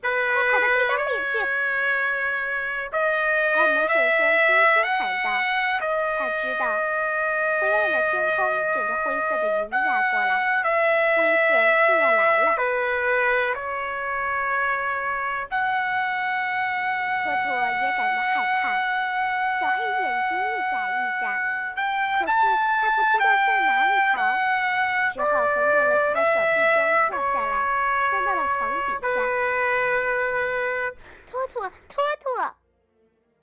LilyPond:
\new Staff \with { instrumentName = "trumpet" } { \time 4/4 \tempo 4 = 62 b'4 cis''2 dis''4 | e''4 fis''4 dis''2~ | dis''2 fis''4 e''4~ | e''4 b'4 cis''2 |
fis''1~ | fis''2~ fis''8 g''8 a''4 | g''4 fis''4 d''4 e''4 | cis''2 b'2 | }